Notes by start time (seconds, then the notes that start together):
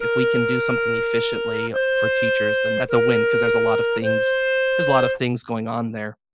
0.00 A#4
1.72 C5
2.88 A#4
4.01 C5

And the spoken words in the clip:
If we can do something efficiently for teachers, then that's a win because there's a lot of things there's a lot of things going on there.